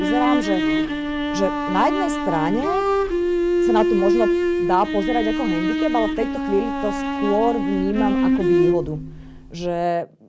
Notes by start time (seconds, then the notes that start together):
0.00 D4
0.42 D#4
0.88 D4
2.63 G4
3.10 F4
4.83 D#4
6.16 C#4
7.94 C4
8.40 F4